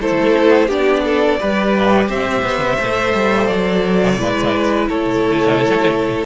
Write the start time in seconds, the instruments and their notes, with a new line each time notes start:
0.00 cello A3, viola E4, violin A4 C5
0.66 cello B3, viola D4, violin G4 D5
1.04 violin A4
1.39 cello G3, viola G4, violin B4
2.08 cello C4, violin C5 E5
2.42 cello B3
2.78 cello A3, viola A4
3.13 cello G3
3.46 cello F#3, violin D5
4.18 cello G#3, viola E4, violin B4
4.88 cello A3, violin A4 C#5